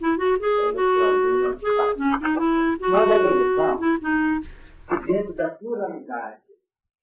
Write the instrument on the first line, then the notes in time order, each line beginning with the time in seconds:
clarinet
0.00 E4
0.17 F#4
0.39 G#4
0.74 F#4
1.61 G#4
1.95 C#4
2.20 D#4
2.37 E4
2.79 F#4
3.77 E4
4.00 D#4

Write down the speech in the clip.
da sua linha Nós acreditamos que dentro da pluralidade